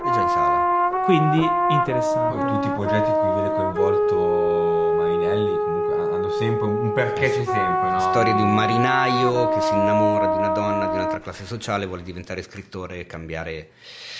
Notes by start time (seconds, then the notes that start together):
0.00 F4
0.92 F#4
1.40 F4
1.87 D#4
2.34 C#4
2.81 D#4
3.75 G#4
7.46 F#4
9.33 D#4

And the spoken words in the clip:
è già in sala Quindi interessante. Poi tutti i progetti in cui viene coinvolto Marinelli comunque ha- hanno sempre un perché c'è sempre, no? storia di un marinaio che si innamora di una donna di un'altra classe sociale vuole diventare scrittore e cambiare